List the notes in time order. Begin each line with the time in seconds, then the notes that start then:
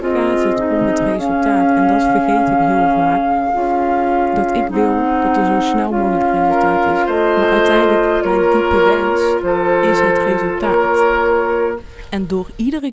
0.00 C4 F4 G#4 D#5
0.57 D#4
1.16 C#4 F5
2.32 C#3
3.52 C#4 F4
4.68 C4 D#4 F#5
5.88 C#4 F4 F5
6.49 A#4
7.06 A3 C5 D#5
8.22 A#3 A#4 C#5
9.42 F3 A4 C5
10.58 A#3 A#4 C#5